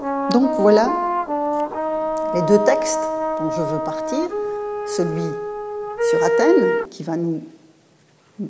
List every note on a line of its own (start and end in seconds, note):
0.00 0.40 C#4
0.40 0.83 D#4
0.85 1.27 F4
1.27 1.69 D4
1.73 4.29 D#4
4.29 5.97 G#4
5.97 6.83 A#4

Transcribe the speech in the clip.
Donc voilà les deux textes dont je veux partir, celui sur Athènes, qui va nous,